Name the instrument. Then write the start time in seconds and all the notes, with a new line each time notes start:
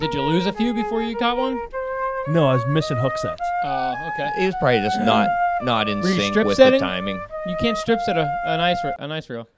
flute
0.00 A#4
0.54 G#4
1.12 A#4
1.72 C5
2.24 C#5
2.79 D#5
3.38 F5
3.64 F#5
3.92 G#5
4.51 F#5
5.04 F5
5.59 D5
7.29 D#5
7.86 F5